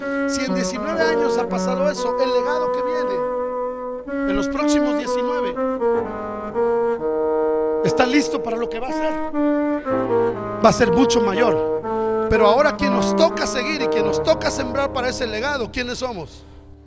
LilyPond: \new Staff \with { instrumentName = "bassoon" } { \time 4/4 \tempo 4 = 122 cis'4 fis8 gis8 ais4 fis4 | b1~ | b16 cis'4 d'4 b4 c'8 ais16~ | ais16 gis4 ais4 dis4.~ dis16~ |
dis2 dis'4 d'4 | c'8 ais8 gis4 ais4 dis4 | a4 ais8 gis8 g4 gis4 | dis4 gis,2. | }